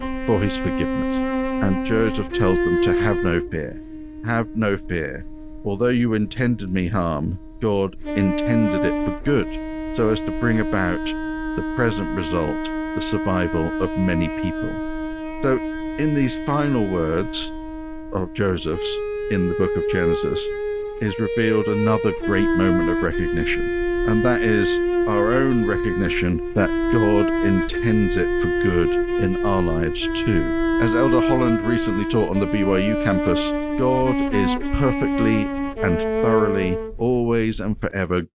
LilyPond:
\new Staff \with { instrumentName = "viola" } { \time 4/4 \tempo 4 = 52 c'2 f'4 dis'4~ | dis'2. d'4 | dis'1~ | dis'1~ |
dis'16 gis'2 ais'4 e'8. | f'2. e'4 | f'2 e'2 | d'4. cis'16 b16 cis'4 a4 | }